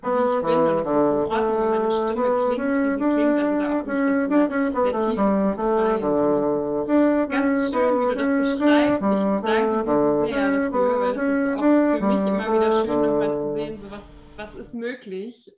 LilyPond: \new Staff \with { instrumentName = "bassoon" } { \time 4/4 \tempo 4 = 140 b4 e4 d4 a4~ | a4 b4 cis'4 d'4~ | d'4 cis'4 d'8 cis'8 b8 a8 | g4 a4 d2 |
d'4 cis'4 b4 cis'4 | d'4 g4 a4 d4 | cis'4 b4 cis'4 d'4 | g4 a4 d2 | }